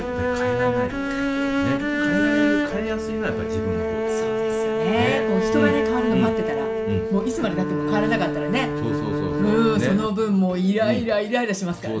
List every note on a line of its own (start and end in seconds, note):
0.00 0.90 B3
0.90 1.80 C#4
1.80 2.68 D4
2.68 7.38 A3
7.42 10.07 D3